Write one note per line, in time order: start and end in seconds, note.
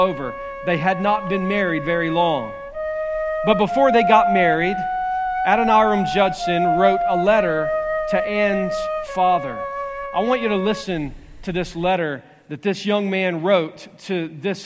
0.00 2.72 C#5
2.72 3.63 D#5
3.65 4.55 F5
4.55 6.36 F#5
6.37 7.25 F5
7.25 9.06 D#5
9.06 10.88 C#5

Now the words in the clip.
over. They had not been married very long. But before they got married, Adoniram Judson wrote a letter to Anne's father. I want you to listen to this letter that this young man wrote to this